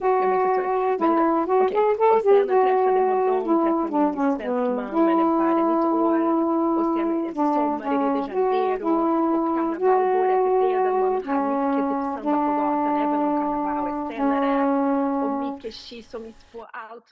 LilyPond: \new Staff \with { instrumentName = "saxophone" } { \time 4/4 \tempo 4 = 123 fis'2 e'4 fis'8 gis'8 | a'8 g'8 fis'2 e'4 | d'8 cis'8 b4 e'2~ | e'2. d'4 |
cis'4 fis'4 e'2 | fis'2. cis'4~ | cis'4 d'2.~ | d'4 cis'2. | }